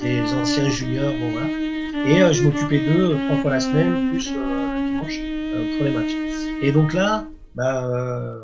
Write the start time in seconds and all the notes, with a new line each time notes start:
0.00 D4
0.81 D#4
1.93 D4
2.32 F4
2.51 D4
2.70 D#4
3.11 C#4
3.45 C4
4.25 C#4
5.02 D#4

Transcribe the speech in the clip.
les anciens juniors. Bon, voilà. Et je m'occupais d'eux trois fois la semaine, plus le dimanche pour les matchs. Et donc là, bah,